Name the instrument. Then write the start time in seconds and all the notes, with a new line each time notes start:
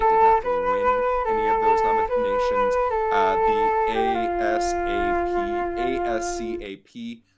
flute
0.00 A4
0.43 B4
1.24 A4
2.09 B4
2.90 A4
3.93 G4
4.14 F4